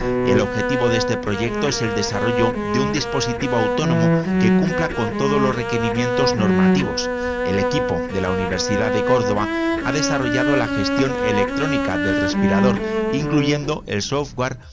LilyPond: \new Staff \with { instrumentName = "cello" } { \time 4/4 \tempo 4 = 141 b,4 b2 ais8 gis8 | ais4 b4 gis4 ais4 | b4 e4 fis4 b8 ais8 | gis4 ais4 b4 fis4 |
b2. ais4 | b2 e'4 cis'4 | d'4 cis'4 b4 cis'4 | d'4 g4 a4 d4 | }